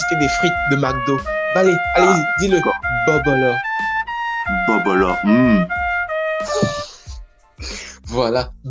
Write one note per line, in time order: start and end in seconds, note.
0.00 0.82 F5
0.82 1.23 C#5
1.25 1.65 D#5
1.65 2.47 F5
2.49 2.80 G5
2.82 3.23 F5
3.23 3.63 G5
3.63 4.04 A5
4.06 4.45 A#5
4.45 4.84 F5
4.84 5.05 G5
5.07 5.26 F5
5.26 5.67 D#5
5.69 6.07 F5
6.07 6.47 D#5
6.47 6.88 D5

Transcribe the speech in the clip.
c'était des frites de McDo. Allez, allez, dis-le. d'accord. Bobolo. Bobola. Mmh. Voilà,